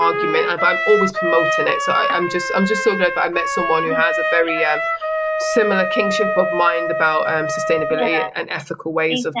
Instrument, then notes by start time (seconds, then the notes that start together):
trumpet
0.00 G#4
0.57 E5
1.14 D#5
1.66 C#5
2.20 C5
3.32 C#5
3.88 D#5
4.46 E5
5.00 D#5